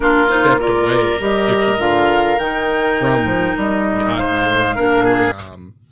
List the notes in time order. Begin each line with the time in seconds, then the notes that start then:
0.00 A#3 D4 F4 A#4
0.28 D#4 C5
0.59 F4 A#4 D5
1.19 G3 G4 D#5
1.78 D3 F4 F5
2.38 D#3 D#4 G5
3.24 F3
3.56 G3 D#5
4.15 G#3 C5 F5
4.75 A#3 D4 A#4
5.04 G#4